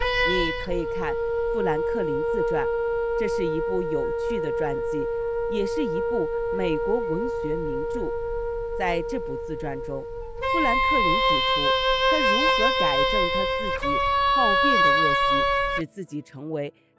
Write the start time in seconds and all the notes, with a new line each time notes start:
0.00 B4
0.67 A#4
10.41 C5
13.81 C#5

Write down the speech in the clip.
你可以看《富兰克林自传》，这是一部有趣的传记。也是一部美国文学名著。在这部自传中，富兰克林指出他如何改正他自己好辩的恶习，使自己成为